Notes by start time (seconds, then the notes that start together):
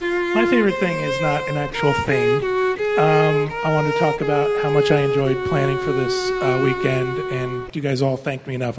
0.00 F4
0.67 C5
1.72 A#4
2.09 G#4
2.42 F#4
2.77 G#4
3.49 A#4
4.20 G#4
5.24 F#4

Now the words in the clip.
My favorite thing is not an actual thing. Um, I want to talk about how much I enjoyed planning for this uh, weekend, and you guys all thanked me enough.